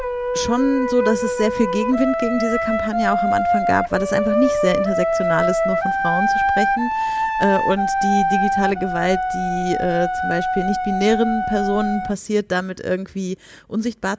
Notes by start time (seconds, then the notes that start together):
0.00 B4
1.92 E5
2.90 F5
3.90 D5
4.85 E5
5.80 G5
6.77 A5
7.76 G5
8.73 F#5